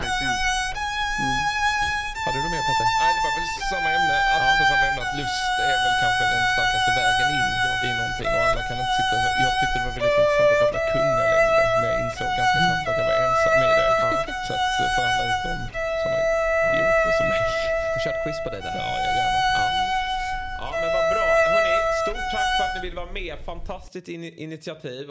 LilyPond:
\new Staff \with { instrumentName = "violin" } { \time 4/4 \tempo 4 = 84 fis''4 gis''2 a''4~ | a''4 g''2 fis''4~ | fis''2.~ fis''8 e''8 | fis''2 d''4 e''4~ |
e''4 fis''4 e''2 | fis''2 e''2~ | e''2 fis''2~ | fis''4 e''2 fis''4 | }